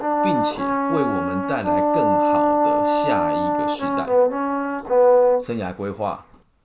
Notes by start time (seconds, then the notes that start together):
0.00 D4
0.57 C#4
1.62 D4
3.78 C#4
4.05 B3
4.29 C#4
4.88 B3